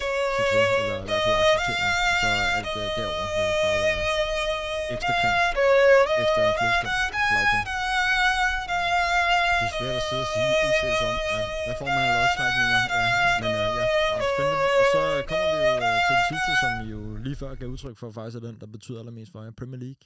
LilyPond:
\new Staff \with { instrumentName = "violin" } { \time 4/4 \tempo 4 = 114 cis''2 dis''4 f''4~ | f''4 dis''2.~ | dis''4. f''4 cis''4 dis''8~ | dis''8 f''8 fis''8 gis''4 fis''4.~ |
fis''8 f''2 dis''4.~ | dis''2~ dis''8 f''4 fis''8~ | fis''8 f''4 dis''4. cis''4~ | cis''4 dis''4 f''4 fis''4 | }